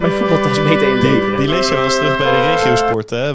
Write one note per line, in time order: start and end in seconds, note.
0.00 1.47 G3
0.00 2.20 G4
0.00 1.46 B4
0.00 1.46 D5
1.46 2.21 C4
1.46 2.94 C5
1.46 2.21 E5
2.20 2.59 B3
2.20 2.94 A4
2.20 2.94 F5
2.59 2.94 A3